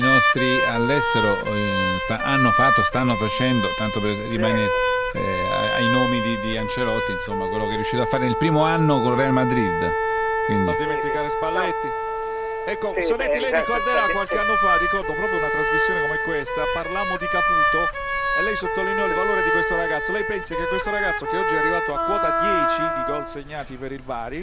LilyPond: \new Staff \with { instrumentName = "oboe" } { \time 4/4 \tempo 4 = 82 d''8 c''8 ais'4 c''4 d''4 | c''2 b'4 c''4~ | c''4 b'4 a'2~ | a'1~ |
a'2~ a'8 cis''4 d''8~ | d''8 a'2 b'8 cis''8 d''8~ | d''8 cis''4 a'2~ a'8 | b'8 gis'8 a'4 e'2 | }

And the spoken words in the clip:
nostri all'estero eh, sta- hanno fatto, stanno facendo, tanto per rimanere, eh, ai nomi di, di, Ancelotti, insomma, quello che è riuscito a fare nel primo anno con Real Madrid. Quindi... Non dimenticare Spalletti. Ecco, sì, Sonetti, lei ricorderà qualche anno fa, ricordo proprio una trasmissione come questa, parlammo di Caputo e lei sottolineò il valore di questo ragazzo. Lei pensa che questo ragazzo che oggi è arrivato a quota 10 di gol segnati per il Bari,